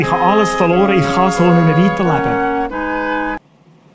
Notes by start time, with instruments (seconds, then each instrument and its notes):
0.00 bassoon C4, clarinet G#4, oboe D#5, flute G#5
0.68 bassoon C#4, oboe C#5, flute F5
1.33 bassoon B3
2.00 bassoon A#3, clarinet C#4, flute F#5
2.69 bassoon G#3, clarinet D#4, oboe B4, flute G#5